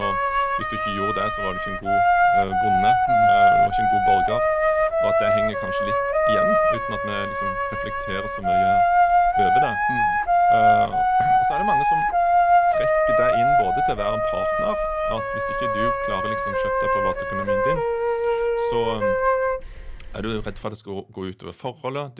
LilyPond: \new Staff \with { instrumentName = "flute" } { \time 4/4 \tempo 4 = 98 cis''4 dis''2 f''4 | fis''4 f''4 fis''4 dis''4 | e''4 cis''4 dis''4 cis''4~ | cis''4.~ cis''16 f''4. fis''8 gis''16~ |
gis''8. f''4 fis''4 gis''4 f''16~ | f''8. dis''4 f''8 fis''8 dis''4~ dis''16~ | dis''8. cis''2~ cis''16 c''4 | cis''8 c''8 ais'2 c''4 | }